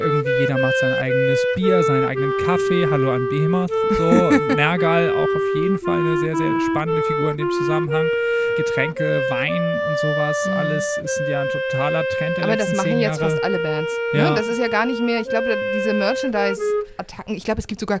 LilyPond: \new Staff \with { instrumentName = "clarinet" } { \time 4/4 \tempo 4 = 114 a'8 b'8 c''4 b'4 a'4 | g'2. a'4~ | a'4 g'2 f'4 | e'4 a'4 f'4 ais'4~ |
ais'4 c''4 d''2~ | d''4 c''2.~ | c''4 ais'2.~ | ais'4 c''2 ais'8 gis'8 | }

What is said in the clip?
Irgendwie jeder macht sein eigenes Bier, seinen eigenen Kaffee. Hallo an Behemoth. So, Nergal auch auf jeden Fall eine sehr, sehr spannende Figur in dem Zusammenhang. Getränke, Wein und sowas, alles ist ja ein totaler Trend der Mhm. Aber das letzten machen jetzt Jahre. fast alle Bands. Ja. Ne? Das ist ja gar nicht mehr, ich glaube, diese Merchandise-Attacken, ich glaube, es gibt sogar